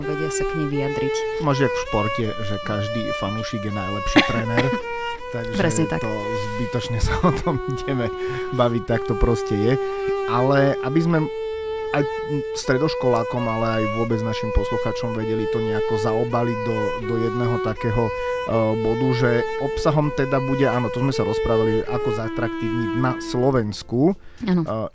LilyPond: \new Staff \with { instrumentName = "violin" } { \time 4/4 \tempo 4 = 81 g'4 a'4 b'8 cis''8 d''4~ | d''4 cis''4 b'8 ais'8 b'4~ | b'4. a'16 g'16 fis'2 | g'2. a'4~ |
a'4 b'4 cis''4 b'4~ | b'8 a'4. b'4 fis'4 | b'4 a'2 b'4~ | b'8 a'4 gis'8 e'2 | }